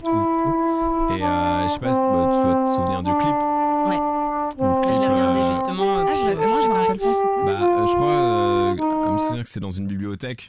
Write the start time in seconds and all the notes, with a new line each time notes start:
0.00 E4
1.17 D4
1.80 C4
3.01 D4
4.55 C4
5.75 G4
6.34 A4
6.96 G4
7.54 F4
8.75 D#4